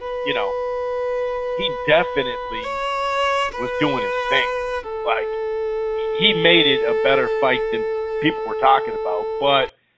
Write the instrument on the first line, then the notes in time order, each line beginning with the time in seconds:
violin
0.00 B4
2.63 C#5
3.52 B4
4.83 A4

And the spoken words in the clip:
you know, he definitely was doing his thing. Like he made it a better fight than people were talking about. But